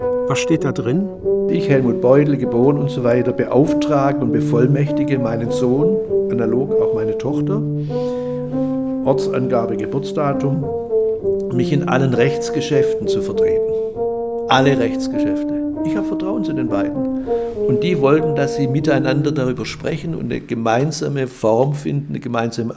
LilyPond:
\new Staff \with { instrumentName = "tuba" } { \time 4/4 \tempo 4 = 99 b4 fis4 g4 fis4 | b4 cis'4 d'4 d4 | d'8 cis'8 b8 a8 g4 a4 | d4 b4 c'4 g4~ |
g4 c'8 ais8 a8 g8 f4 | ais4 a8 g8 a4 ais4 | c'4 d'4 dis'4. d'8 | c'8 ais8 gis4 ais4 dis4 | }